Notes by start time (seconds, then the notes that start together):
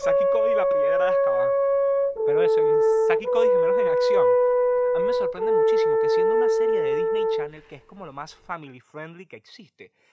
0.00 C#5
2.16 A4
3.23 B4
5.37 A4